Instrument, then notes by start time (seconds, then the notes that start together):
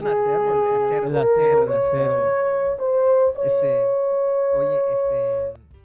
horn
0.00 G#4
1.12 A#4
1.67 C#5
2.78 C5
3.35 C#5